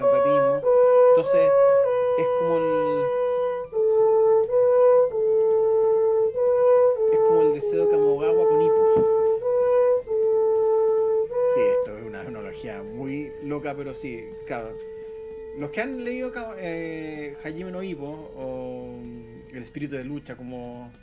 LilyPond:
\new Staff \with { instrumentName = "horn" } { \time 4/4 \tempo 4 = 97 cis''4 b'4 cis''4 b'4~ | b'2 a'4~ a'16 b'8.~ | b'16 a'2 b'4 a'8.~ | a'16 gis'4 a'2 b'8.~ |
b'16 a'2 b'4 a'8.~ | a'1~ | a'1~ | a'1 | }